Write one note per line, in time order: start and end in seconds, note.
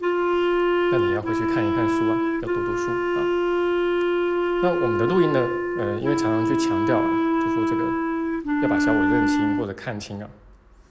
0.00 1.20 F4
1.23 2.43 E4
2.44 6.02 F4
6.02 8.42 E4
8.44 9.64 D4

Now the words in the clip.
那你要回去看一看书啊，要读读书啊。那我们的录音呢，呃，因为常常去强调啊，就说这个要把小我认清或者看清啊，